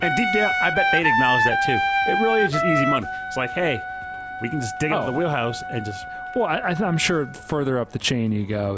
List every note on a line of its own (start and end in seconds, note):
0.00 0.75 F#5
0.75 1.00 G5
1.03 1.50 A5
1.50 2.50 G5
2.52 3.01 E5
3.01 8.01 F#5